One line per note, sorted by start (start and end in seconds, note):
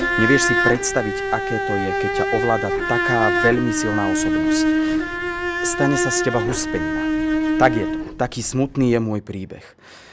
0.00 0.74 F4
0.75 2.78 G4
2.79 3.53 F4
3.53 4.99 D#4
4.99 6.47 F4
6.53 8.01 D#4